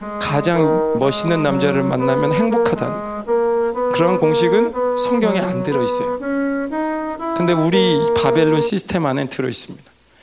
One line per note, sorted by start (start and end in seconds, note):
0.00 0.50 G#3
0.53 1.00 D#3
1.00 1.47 G#3
1.47 1.97 F#3
1.98 2.47 B3
2.49 2.73 A#3
2.73 3.23 G#3
3.26 3.73 A#3
3.73 4.20 B3
4.20 4.70 A#3
4.72 5.21 B3
5.21 5.69 F#3
5.69 6.18 B3
6.19 6.69 C#4
6.70 7.19 D#4
7.19 7.68 E4
7.71 8.70 A#3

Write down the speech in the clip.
가장 멋있는 남자를 만나면 행복하다는 거예요. 그런 공식은 성경에 안 들어 있어요. 근데 우리 바벨론 시스템 안에 들어 있습니다.